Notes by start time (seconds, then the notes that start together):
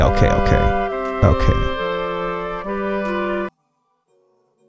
0.00 G3 G4 B4 F5
0.88 C4 C5 E5
1.32 D5
1.76 F3 A4
2.63 G3 G4 B4
3.05 F4